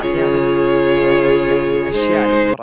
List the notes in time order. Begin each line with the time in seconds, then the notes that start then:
0.00 C#3 F4 G#4 C#5
1.92 G#3 D#4 C5